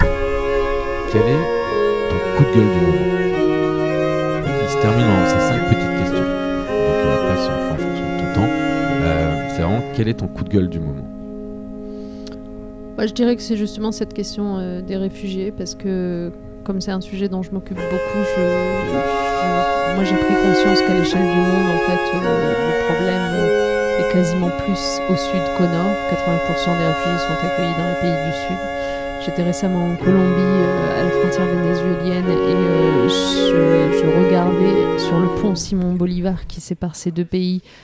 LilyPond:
<<
  \new Staff \with { instrumentName = "violin" } { \time 4/4 \tempo 4 = 54 cis''2. dis''4 | f''4. dis''4. f''4~ | f''4 dis''2.~ | dis''1~ |
dis''4 f''4 fis''4 gis''4 | fis''2 f''2~ | f''2. cis''4~ | cis''4 ais'4 b'8 ais'8 gis'8 fis'8 | }
  \new Staff \with { instrumentName = "violin" } { \time 4/4 gis'4 ais'2~ ais'8 c''8 | cis''4 gis'2.~ | gis'1~ | gis'1 |
c''4 cis''4 c''4 cis''4~ | cis''4 c''4 cis''2~ | cis''2. gis'4~ | gis'4 fis'4 gis'4 ais'4 | }
  \new Staff \with { instrumentName = "cello" } { \time 4/4 f'2 fis'2 | gis'8 c'8 cis'4 c'4 cis'4~ | cis'4 c'2.~ | c'1 |
gis'2 fis'4 gis'4 | ais'4 gis'2.~ | gis'2. f'4~ | f'4 cis'2. | }
  \new Staff \with { instrumentName = "tuba" } { \time 4/4 cis'4 ais8 gis8 fis8 f8 dis4 | cis8 dis8 f8 fis8 gis8 fis8 f8 dis8 | cis4 gis2.~ | gis1~ |
gis4 cis'4 dis'4 f'4 | ais4 gis4 cis'2~ | cis'2. cis4~ | cis4 fis2 e4 | }
>>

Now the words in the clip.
Quel est ton coup de gueule du moment? Il, se termine en ces cinq petites questions. Donc euh, après, c'est en fonction de ton temps. Euh, c'est vraiment quel est ton coup de gueule du moment? Bah, Je dirais que c'est justement cette question euh, des réfugiés parce que comme c'est un sujet dont je m'occupe beaucoup, moi j'ai pris conscience qu'à l'échelle du monde, en fait, le problème est quasiment plus au sud qu'au nord. 80% des réfugiés sont accueillis dans les pays du sud. J'étais récemment en Colombie, euh, à la frontière vénézuélienne, et euh, je, regardais sur le pont Simon Bolivar qui sépare ces deux pays.